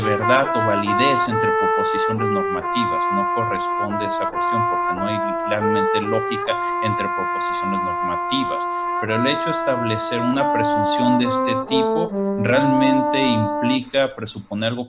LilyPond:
\new Staff \with { instrumentName = "trombone" } { \time 4/4 \tempo 4 = 139 g'8 f'8 e'4 f'4 a'4~ | a'4 g'4 f'2~ | f'4 e'4 f'4. e'8~ | e'4 a'4 g'4 f'4~ |
f'1~ | f'4 e'2. | d'2 c'4 a4 | g4 d'2. | }